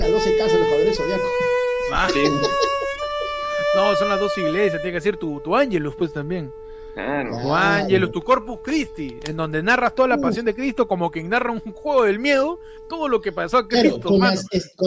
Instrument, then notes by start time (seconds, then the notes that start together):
violin
0.02 A4
0.96 B4
2.00 C#5
2.98 D5
4.91 A4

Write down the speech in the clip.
las 12 casas, los caballeros zodiacos. Ah, sí. No, son las dos iglesias, tiene que ser tu, tu Ángelus, pues también. Claro. Tu Ángelus, tu Corpus Christi, en donde narras toda la pasión de Cristo como quien narra un juego del miedo, todo lo que pasó a Cristo. con, las,